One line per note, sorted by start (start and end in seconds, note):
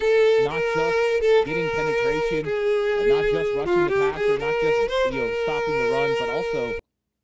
0.00 0.49 A4
0.50 1.20 A#4
1.20 1.45 A4
1.46 2.43 A#4
2.43 3.65 G#4
3.65 3.88 F4
3.88 4.13 G4
4.16 4.39 G#4
4.39 4.88 A#4
4.88 5.11 C5
5.11 6.79 A#4